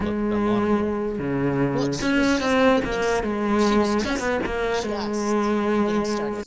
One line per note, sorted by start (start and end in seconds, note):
0.00 1.18 G#3
1.18 1.99 C#3
2.01 2.40 C#4
2.40 2.80 C4
2.84 3.23 A#3
3.23 4.03 G#3
4.04 4.19 C#4
4.19 4.39 B3
4.45 4.83 A#3
4.83 6.43 G#3